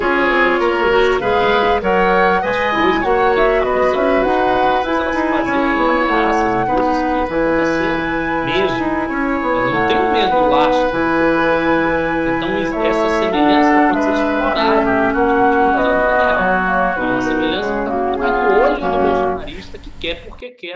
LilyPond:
<<
  \new Staff \with { instrumentName = "flute" } { \time 4/4 \tempo 4 = 99 cis''2 f''4 fis''4 | gis''4 fis''8 e''8 dis''8 e''8 fis''4 | gis''2 fis''2 | gis''1 |
fis''2 gis''2~ | gis''4 e''4 fis''4 e''4~ | e''4 fis''4 dis''4 cis''4 | b'8 ais'8 gis'8 fis'8 gis'4 fis'4 | }
  \new Staff \with { instrumentName = "oboe" } { \time 4/4 gis'4 ais'4 b'4 cis''4 | dis''4 cis''4 b'2~ | b'4 cis''2 b'4~ | b'2. cis''4~ |
cis''4 b'2.~ | b'4 cis''4 a'4 b'4 | a'8 g'8 fis'2.~ | fis'2 f'4 cis'4 | }
  \new Staff \with { instrumentName = "clarinet" } { \time 4/4 f'4. fis'8 gis'4 ais'4 | b'8 e'8 fis'2. | e'2. dis'4 | e'1~ |
e'4 dis'4 e'2~ | e'2 d'2 | cis'2~ cis'8 b4 ais8 | dis'4 gis8 ais8 b4 ais4 | }
  \new Staff \with { instrumentName = "bassoon" } { \time 4/4 cis'8 c'8 ais4 gis4 fis4 | gis4 ais4 b8 cis'8 dis'4 | e'8 dis'8 cis'8 b8 a4 b4 | e2 e'8 dis'8 cis'8 b8 |
a4 b4 e2~ | e4 a4 d'4 gis4 | a4 ais4 b4 fis4 | b,4 cis2 fis,4 | }
>>